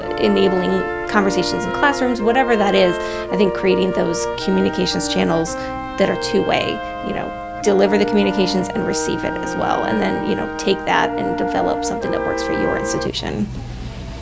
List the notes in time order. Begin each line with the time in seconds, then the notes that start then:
0.00 D3 F4 A4 F5
1.08 D4 A#4
1.63 C4
2.17 A#3 C5 D#5
2.72 A3
3.27 A#3 A#4 D5
4.37 D#4 G5
4.89 D4
5.45 C4 C5
6.01 A#3
6.56 G#3 F5
7.61 A#3 D4 A#4
8.18 G3
8.71 D#3 D#4 G5
9.29 F3
9.80 G3
10.37 G#3
10.88 A#3 D4 F5
12.00 E4 G4 C5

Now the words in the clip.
enabling conversations in classrooms whatever that is i think creating those communications channels that are two way you know deliver the communications and receive it as well. And then you know take that and develop something that works for your institution